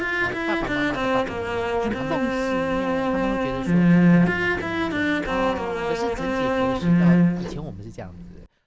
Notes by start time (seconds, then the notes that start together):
0.00 F4
0.32 E4
0.67 D4
0.94 C4
1.28 A#3
1.93 C4
3.66 F3
4.26 F4
4.61 E4
4.91 D4
5.25 C4
5.56 A#3
6.17 C4
6.81 F3